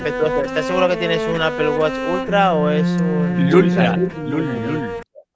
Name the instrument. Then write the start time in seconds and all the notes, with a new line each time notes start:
cello
0.00 B3
0.44 C4
0.89 A3
1.37 B3
1.81 C4
2.27 F3
4.11 A#3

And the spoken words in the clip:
efectuoso. ¿Estás seguro que tienes un Apple Watch Ultra o es un Lultra, Ultra? Lul, Lul.